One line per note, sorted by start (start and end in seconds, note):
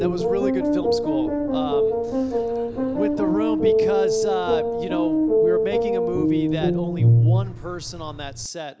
0.00 0.19 F3
0.19 0.39 A#3
0.39 0.60 C4
0.60 0.81 D4
0.83 1.03 A#3
1.03 1.25 D#4
1.27 1.47 D4
1.47 1.68 C4
1.68 1.90 A3
1.90 2.11 A#3
2.11 2.31 C4
2.31 2.73 A#3
2.76 2.94 C4
2.94 3.16 D4
3.16 3.59 D#4
3.60 4.45 A3
4.47 4.89 A#3
4.89 5.28 D#4
5.28 5.70 A3
5.71 6.13 A#3
6.14 6.57 D#3
6.61 6.98 F3
6.98 7.41 A#2